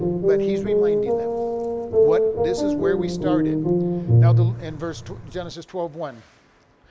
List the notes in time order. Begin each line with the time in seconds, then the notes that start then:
0.00 F3
0.21 G3
0.64 G#3
1.05 A#3
1.92 A3
2.36 A#3
2.57 D4
2.79 G3
2.98 F3
3.21 D#3
3.64 F3
4.07 A#2